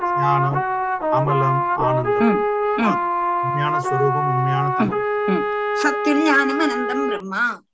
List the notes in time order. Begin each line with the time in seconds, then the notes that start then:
0.00 F4
0.53 F#4
1.01 D#4
1.28 F4
1.81 D#4
2.04 G#4
2.83 F4
3.84 F#4
4.91 G#4